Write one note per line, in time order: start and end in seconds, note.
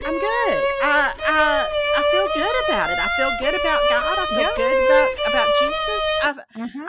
0.02 1.16 C#5
1.18 1.72 D#5
1.72 2.27 D5
2.27 2.83 D#5
2.83 3.40 F5
3.43 4.00 D5
4.00 4.56 D#5
4.56 5.13 C5
5.17 5.69 D5
5.69 6.26 D#5